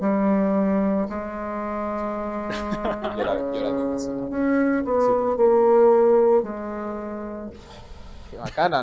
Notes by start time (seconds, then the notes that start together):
0.00 G3
1.09 G#3
3.24 C#3
4.30 C#4
4.84 B3
5.36 A#3
6.42 G#3